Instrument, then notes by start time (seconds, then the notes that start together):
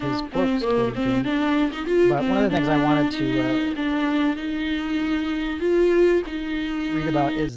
viola
0.00 D4
0.32 C4
0.61 A#3
0.95 C4
1.24 D4
1.72 D#4
1.86 F4
2.18 C4
2.49 D4
3.12 D#4
3.76 D4
4.36 D#4
5.60 F4
6.26 D#4